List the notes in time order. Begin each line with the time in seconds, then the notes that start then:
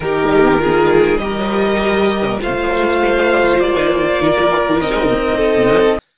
0.00 D#3 D#4 G4 A#4
0.58 F4 G#4
1.17 G3 G4 A#4 D#5
2.39 A3 F4 C5 F5
3.60 A#3 D5
4.22 A#4
4.80 C4 D#4 D#5
5.37 A4